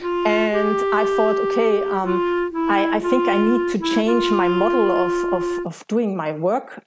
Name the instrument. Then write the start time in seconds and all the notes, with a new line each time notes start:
clarinet
0.00 F4
0.50 G4
2.03 F4
2.51 E4
3.00 F4
3.78 E4
4.04 F4